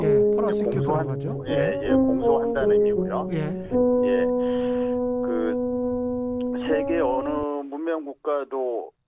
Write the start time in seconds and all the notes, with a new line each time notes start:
0.00 G#3
0.73 C#3
1.47 C#4
1.88 C4
2.21 A#3
2.60 G#3
2.95 F#3
3.71 B3
6.67 C#4